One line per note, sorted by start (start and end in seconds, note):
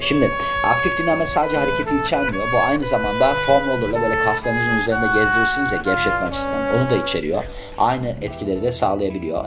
0.00 1.40 C#5
1.41 1.85 B4
1.85 2.08 A4
2.12 2.32 B4
2.32 2.78 C#5
2.81 3.94 B4
3.94 4.40 A4
4.42 4.89 G#4
4.90 5.83 F#4
5.84 6.30 F4
6.30 7.23 C#4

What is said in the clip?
Şimdi aktif dinlenme sadece hareketi içermiyor. Bu aynı zamanda foam roller'la böyle kaslarınızın üzerinde gezdirirsiniz ya gevşetme açısından. Onu da içeriyor. Aynı etkileri de sağlayabiliyor.